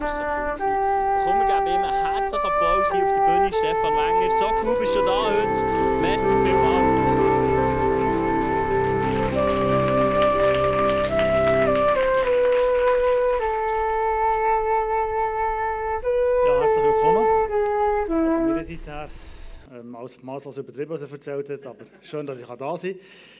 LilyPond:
\new Staff \with { instrumentName = "flute" } { \time 4/4 \tempo 4 = 103 d'4 g'2. | d''4 g'4 a'2 | b'4 a'2.~ | a'1 |
d''2. e''4 | d''8 c''8 b'2 a'4~ | a'2.~ a'8 b'8~ | b'8 a'4. gis'4 e'4 | }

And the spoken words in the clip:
Das war so cool. Und komm, wir geben einen herzlichen Applaus hier auf der Bühne, Stefan Wenger. So cool bist du da heute. Merci vielmals. Ja, herzlich willkommen. Auch von meiner Seite her ähm, als maßlos übertrieben, was er erzählt hat, aber schön, dass ich da sein kann.